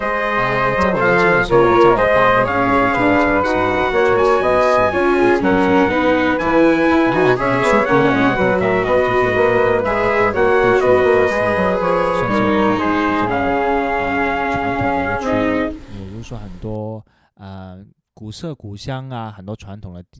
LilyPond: <<
  \new Staff \with { instrumentName = "trumpet" } { \time 4/4 \tempo 4 = 122 dis''2 f''4 cis''4 | dis''4 f''2 fis''4~ | fis''8 gis''2~ gis''8 fis''4~ | fis''4 gis''2 e''4 |
fis''4. e''8 dis''2 | e''4 fis''4 dis''2 | cis''2 c''4 f''4~ | f''2. dis''4 | }
  \new Staff \with { instrumentName = "flute" } { \time 4/4 c''2. ais'4 | c''4 cis''4 b'2 | cis''4 dis''4 cis''8 gis'8 ais'4 | b'2. cis''4~ |
cis''4 b'8 ais'8 b'2~ | b'4 cis''4 b'2~ | b'4 ais'4 gis'2~ | gis'1 | }
  \new Staff \with { instrumentName = "viola" } { \time 4/4 gis'2 a'4 f'4 | gis'2. fis'4~ | fis'2 f'4 cis'4 | dis'4 e'4. fis'8 gis'4 |
cis'4 fis'2. | gis'4 fis'2 gis'4~ | gis'4 dis'2 cis'4~ | cis'2. dis'4 | }
  \new Staff \with { instrumentName = "bassoon" } { \time 4/4 gis4. fis8 f4 ais4 | gis4 cis'4 d'4 dis'4 | ais4 b4 cis'4 fis4 | b4 e4 e'8 dis'8 cis'8 b8 |
ais8 gis8 fis4 b4 ais4 | gis4 ais4 b8 ais8 gis8 fis8 | f4 g4 gis4 cis4~ | cis2 cis'4 c'4 | }
>>